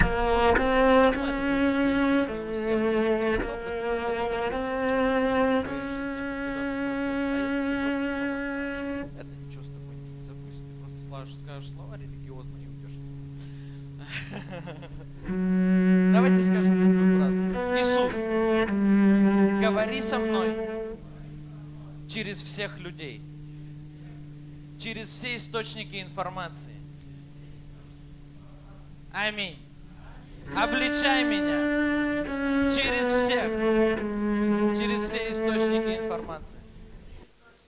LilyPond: \new Staff \with { instrumentName = "cello" } { \time 4/4 \tempo 4 = 53 ais8 c'8 cis'4 a4 ais4 | c'4 cis'2. | cis1~ | cis4. fis2 b8 |
a8 g4 a4 d4.~ | d1~ | d2. d'4~ | d'8 cis'8 b8 a8 gis4 a4 | }